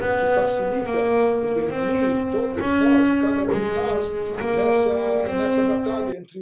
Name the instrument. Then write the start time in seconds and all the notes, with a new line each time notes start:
double bass
0.00 B3
0.86 A#3
1.70 C4
2.60 C#4
3.52 G#3
4.40 A#3
5.27 C4